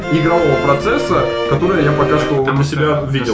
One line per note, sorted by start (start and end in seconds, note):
0.00 0.81 A3
0.00 1.60 F4
0.00 0.79 C5
0.00 0.79 F5
0.79 1.57 A#3
0.79 1.60 A#4
0.79 1.58 D5
1.57 2.36 C4
1.57 2.38 D#4
1.57 2.38 G4
1.57 2.38 D#5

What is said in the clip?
игрового процесса, которое я пока что Потому у себя что, видел.